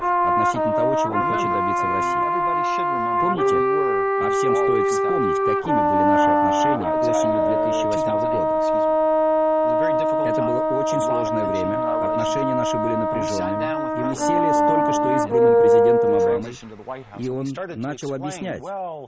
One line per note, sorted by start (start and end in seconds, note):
0.00 0.54 F4
0.54 1.11 D#4
1.12 3.37 F4
3.37 5.63 G4
5.66 6.79 D4
6.80 14.16 D#4
14.17 15.28 D4
15.28 16.42 A#3